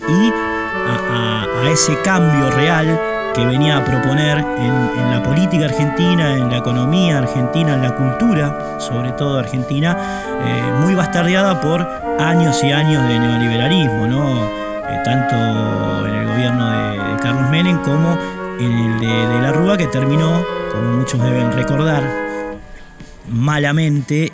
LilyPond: <<
  \new Staff \with { instrumentName = "flute" } { \time 4/4 \tempo 4 = 85 cis''4 d''4 e''4 fis''4 | e''4 fis''2 e''4~ | e''8 d''2.~ d''8~ | d''1 |
dis''4 f''4 g''2 | dis''4 f''4 dis''2 | cis''2. dis''4~ | dis''4 cis''4 dis''4 b'4 | }
  \new Staff \with { instrumentName = "oboe" } { \time 4/4 a'2 b'8 cis''8 d''4 | cis''8. b'16 a'4 b'2 | a'4 fis'2.~ | fis'2 g'2~ |
g'4 ais'2. | c''4 gis'4 ais'4 gis'8 fis'8 | f'4 ais'4. gis'8 fis'4 | b'2 ais'4 gis'4 | }
  \new Staff \with { instrumentName = "clarinet" } { \time 4/4 e'4 fis'4 g'4 a'4~ | a'8 g'8 fis'8 e'8 d'2 | cis'4 a2.~ | a2 b8 c'8 d'8 b8 |
c'4 d'4 dis'2~ | dis'4 cis'2 c'4 | cis'2 fis'8 e'8 dis'4 | gis'2 dis'2 | }
  \new Staff \with { instrumentName = "bassoon" } { \time 4/4 a4 fis4 e4 d4 | a4 d'8 cis'8 b8 a8 g4 | a4 d2.~ | d2 g8 a8 b8 g8 |
c'4 ais4 dis'4 dis4 | gis4 cis'4 fis4 gis4 | cis4 fis2 b8 ais8 | gis8 fis8 f4 g4 gis4 | }
>>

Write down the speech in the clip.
y a ese cambio real que venía a proponer en, la política argentina, en la economía argentina, en la cultura, sobre todo argentina, eh, muy bastardeada por años y años de neoliberalismo, ¿no? Eh, tanto en el gobierno de, Carlos Menem como en el de, la Rúa, que terminó, como muchos deben recordar, malamente